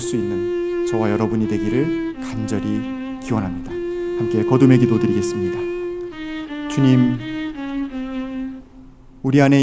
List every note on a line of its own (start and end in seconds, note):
0.00 1.40 F4
1.44 2.14 E4
2.14 3.69 C4
3.69 6.11 F4
6.11 6.46 D#4
6.48 7.18 D4
7.19 7.53 D#4
7.54 7.89 C#4
7.90 8.59 C4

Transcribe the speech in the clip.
수 있는 저와 여러분이 되기를 간절히 기원합니다. 함께 거듭의 기도 드리겠습니다. 주님, 우리 안에